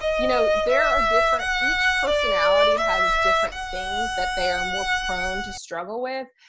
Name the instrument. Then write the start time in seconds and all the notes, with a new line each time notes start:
violin
0.00 D#5
0.69 E5
1.39 F#5
2.07 D5
2.77 E5
3.51 F#5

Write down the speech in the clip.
you know, there are different, each personality has different things that they are more prone to struggle with.